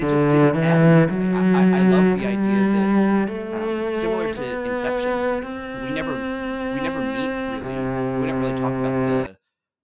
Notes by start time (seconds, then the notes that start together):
0.00 D3
0.54 E3
1.09 F#3
2.18 G3
3.27 A3
4.35 B3
5.42 C4
7.62 C3